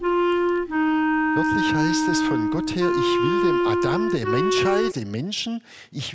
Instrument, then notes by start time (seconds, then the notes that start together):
clarinet
0.00 F4
0.67 D#4
2.77 F4
4.21 F#4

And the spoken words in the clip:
Wörtlich heißt es von Gott her, ich will dem Adam, der Menschheit, dem Menschen, ich